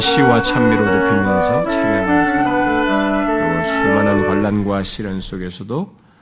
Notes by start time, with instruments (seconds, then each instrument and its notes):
0.00 bassoon A#3, clarinet C#4, oboe F#4, flute F#5
0.43 bassoon B3, clarinet D4, flute B4
0.82 bassoon A#3, clarinet C#4, flute C#5
1.22 bassoon B3, clarinet B3, flute D5
1.62 bassoon C#4, clarinet E4, oboe A4, flute E5
2.04 bassoon D4, clarinet D4, flute F#5
2.24 bassoon C#4
2.44 bassoon B3, oboe B4
2.64 bassoon A3
2.85 bassoon G3, flute E5
3.25 bassoon A3, oboe A4
3.64 clarinet C#4
3.84 flute D5
4.05 bassoon D3, clarinet F#4